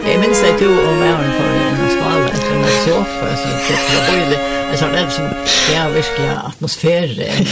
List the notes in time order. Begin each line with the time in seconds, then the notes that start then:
0.00 G#3 G#4 B4 D#5
0.29 F5
0.58 A#3 F#4 C#5 F#5
0.87 F4 A#5
1.17 C4 D#4 D#5 G#5
1.75 C#4 F4 C#5
2.01 F#4
2.29 G#3 G#4 C5
2.89 C#4 C#5 F5
5.53 C4
5.78 A#3 A#4 F#5